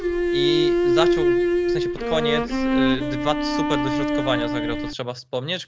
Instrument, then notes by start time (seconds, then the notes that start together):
viola
0.00 F4
1.99 A#3
2.49 C4
2.99 D4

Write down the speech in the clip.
i zaczął w sensie pod koniec y, dwa super dośrodkowania zagrał, to trzeba wspomnieć.